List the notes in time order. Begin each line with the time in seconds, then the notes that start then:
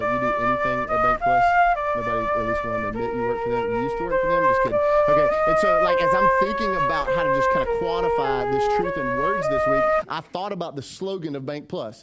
0.00 D5
0.87 D#5
1.20 F5
1.75 D5
2.94 A#4
4.09 C5
4.70 D5
5.29 D#5
5.87 C5
6.44 C#5
7.06 C5
7.65 A#4
8.23 G#4
8.83 C#5
9.42 D#5